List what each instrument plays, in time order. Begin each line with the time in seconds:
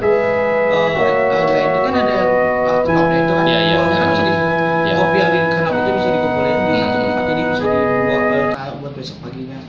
0.00 tuba G#3, trombone G#4, horn B4, trumpet E5
0.94 tuba A#3, trombone F#4, horn C#5
1.90 tuba B3, horn B4, trumpet D#5
2.84 tuba E3, trombone E4, trumpet G#5
5.69 tuba B3, trombone D#4, trumpet F#5
7.60 trombone G#4, trumpet D#5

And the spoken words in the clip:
eh eh, grinder. Kan ada yang uh, knopnya itu kan? Iya, iya, kan di Iya. Kopi yang di knop itu bisa dikumpulin di satu Mhm. tempat jadi bisa dibuat eh, taruh buat besok paginya.